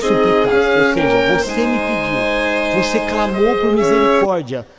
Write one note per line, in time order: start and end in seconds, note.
0.00 0.48 C4
0.00 0.49 D#4
0.00 0.94 G#4
0.00 0.47 D#5
0.49 1.44 C#4
0.49 0.98 C#4
0.49 0.96 F5
0.94 1.45 A#3
0.94 1.40 A#4
0.94 1.44 G5
1.40 3.79 G#3
1.40 3.33 D#4
1.40 3.77 C5
1.48 3.32 G#5
3.32 4.26 G#4
3.32 3.76 D#5
3.76 4.26 C#4
3.76 4.26 C#5
3.76 4.23 E5